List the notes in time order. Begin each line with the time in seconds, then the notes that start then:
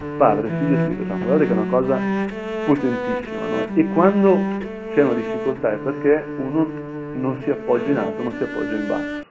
0.00 D3
0.49 E3
0.91 F#3
1.83 G3
2.30 A3
2.77 B3
3.25 A3
3.68 G3
4.63 A3
5.57 D3
7.40 A3
8.31 D4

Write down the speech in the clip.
Padre, Figlio e Spirito Santo. Guardate che è una cosa potentissima, no? E quando c'è una difficoltà è perché uno non si appoggia in alto, ma si appoggia in basso.